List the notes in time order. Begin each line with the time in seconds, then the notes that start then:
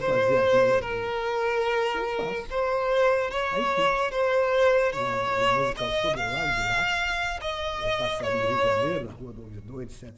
0.00 C5
0.81 A#4
2.50 C5
3.30 C#5
4.11 C5
4.92 C#5
5.76 D#5
6.16 F5
7.41 D#5
8.22 C#5